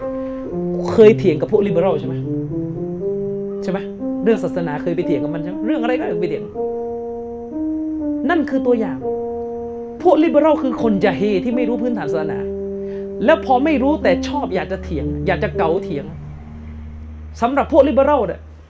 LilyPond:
\new Staff \with { instrumentName = "tuba" } { \time 4/4 \tempo 4 = 120 c'4 f4 c4 g4 | c8 d8 e8 f8 g2 | c'2 d'4 dis'4 | gis4 ais2 dis'4 |
d'4 c'4 ais2 | dis'4. d'8 c'4 d'4 | g1 | c'4 fis4 d4 g4 | }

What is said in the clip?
ๆ เคยเถียงกับพวกลิเบอรัลใช่ไหมใช่ไหมเรื่องศาสนาเคยไปเถียงกับมันใช่ไหมเรื่องอะไรก็เคยไปเถียงนั่นคือตัวอย่างพวกลิเบอรัลคือคนจะเฮที่ไม่รู้พื้นฐานศาสนาแล้วพอไม่รู้แต่ชอบอยากจะเถียง อยากจะเก่าเถียงสำหรับพวกลิเบอรัลเนี่ย